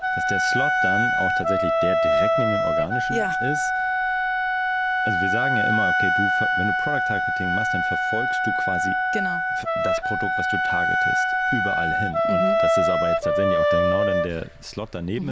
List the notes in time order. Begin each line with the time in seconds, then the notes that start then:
0.00 F#5
1.43 E5
2.89 F#5
9.64 E5
10.01 F#5
12.12 E5
13.21 D5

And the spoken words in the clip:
Dass der Slot dann auch tatsächlich der direkt neben dem organischen ja. ist. Also wir sagen ja immer, okay, du, wenn du Product Targeting machst, dann verfolgst du quasi genau. das Produkt, was du targetest, überall hin. Und mhm. das ist aber jetzt tatsächlich auch genau dann der Slot daneben mhm.